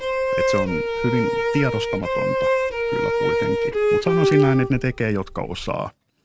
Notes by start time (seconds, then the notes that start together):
0.00 C5
0.66 A#4
2.03 C5
2.71 A#4
3.72 G#4
4.04 G4